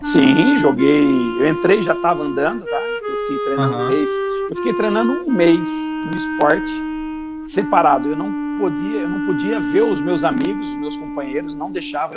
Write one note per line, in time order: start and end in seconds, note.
0.01 0.75 D4
0.75 2.62 F4
2.63 3.01 A#4
3.01 3.75 G#4
3.75 4.50 G4
4.52 5.25 F4
5.25 7.50 D#4
7.51 11.99 D4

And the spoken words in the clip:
Sim, joguei. Eu entrei já estava andando, tá? Eu fiquei treinando uhum. um mês. Eu fiquei treinando um mês no esporte separado. Eu não podia, eu não podia ver os meus amigos, os meus companheiros, não deixava,